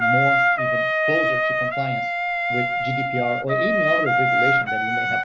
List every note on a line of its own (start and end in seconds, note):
0.00 0.57 F5
0.57 1.71 D#5
1.71 3.46 F5
3.48 4.06 D#5
4.06 4.64 F5
4.66 5.23 F#5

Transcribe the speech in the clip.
more even closer to compliance with GDPR or any other regulation that you may have